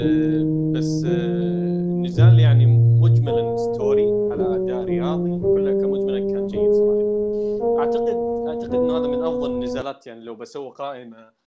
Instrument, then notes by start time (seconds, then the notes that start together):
tuba
0.00 D#3
1.04 F3
2.16 A#2
3.26 A#3
3.78 G#3
4.36 F#3
4.86 F3
5.41 G3
6.54 G#3
7.60 A#3
8.70 B3